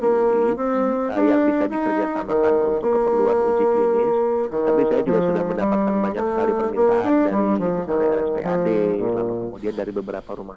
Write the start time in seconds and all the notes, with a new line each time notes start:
0.00 A#3
0.56 C4
1.14 D4
1.69 D#4
2.27 D#3
2.81 A#3
4.50 D#3
5.05 F3
5.58 G3
6.16 A3
6.75 A#3
7.03 D4
7.30 G3
7.58 F3
7.86 D#3
8.43 F3
8.96 A#2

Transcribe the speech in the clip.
di UI mm-hmm. uh, yang bisa dikerjasamakan untuk keperluan uji klinis. Tapi saya juga sudah mendapatkan banyak sekali permintaan dari misalnya RSPAD, lalu kemudian dari beberapa rumah